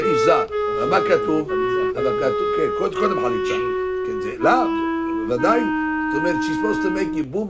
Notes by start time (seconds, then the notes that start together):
0.00 A4
0.48 G#4
1.45 F#4
1.94 G#4
2.91 F#4
4.37 E4
5.33 D#4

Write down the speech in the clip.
איש זר. מה כתוב? אבל כתוב, כן, קודם חליצה. כן, זה לאו, ודאי, זאת אומרת, she's supposed to make ייבום